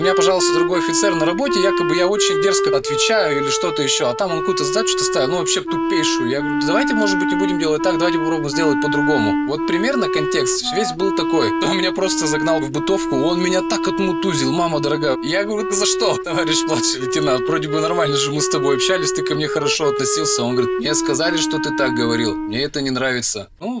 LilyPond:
\new Staff \with { instrumentName = "clarinet" } { \time 4/4 \tempo 4 = 85 g'8 f'8 e'4 f'4 g'4 | a'2 fis'2 | e'4 d'2 e'4 | d'4. e'8 fis'4 b8 e'8~ |
e'4 dis'4 e'2~ | e'2 fis'4 e'4 | fis'4 gis'4 fis'4. gis'16 a'16 | gis'4 fis'8 e'8 dis'2 | }